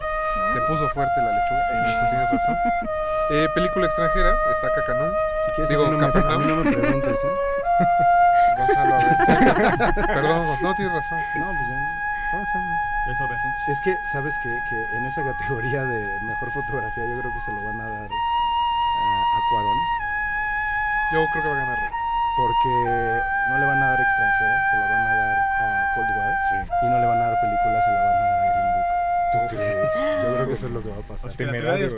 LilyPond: \new Staff \with { instrumentName = "flute" } { \time 4/4 \tempo 4 = 63 dis''4 f''2 dis''4~ | dis''2. cis''4 | f''4 g''4 gis''2~ | gis''1~ |
gis''2. ais''4~ | ais''4 gis''2 ais''4 | g''1 | f''2. dis''4 | }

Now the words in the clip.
¿No? Se puso fuerte la lechuga. Sí. En eso tienes razón. Eh, película extranjera, está Cacanum. Si quieres, Digo, a, mí no me, a Capernaum. mí no me preguntes, ¿eh? Gonzalo, a ver. Perdón, no tienes razón. No, pues ya no. Es que, ¿sabes qué? Que en esa categoría de mejor fotografía yo creo que se lo van a dar ah, a Cuarón. Yo creo que va a ganar Roma. Porque no le van a dar extranjera, se la van a dar a Cold War. Sí. Y no le van a dar película, se la van a dar a Green Book. ¿Tú Uf. crees? Yo creo que eso es lo que va a pasar. O sea, la Temerario, ¿eh?